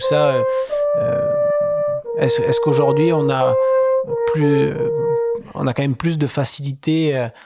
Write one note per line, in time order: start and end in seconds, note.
0.00 0.67 C5
0.69 2.04 D5
2.05 3.38 A#4
3.38 4.05 C5
4.08 4.39 A#4
4.39 4.73 A4
4.76 5.43 A#4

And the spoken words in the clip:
ça. Euh, Est-ce est qu'aujourd'hui, on a plus. On a quand même plus de facilité